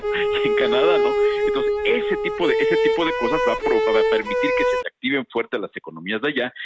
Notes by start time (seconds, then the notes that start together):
0.00 G#4
2.40 A4
2.99 B4
3.61 A4
4.25 B4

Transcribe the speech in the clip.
en Canadá, ¿no? Entonces, ese tipo de ese tipo de cosas va a, va a permitir que se reactiven fuerte las economías de allá.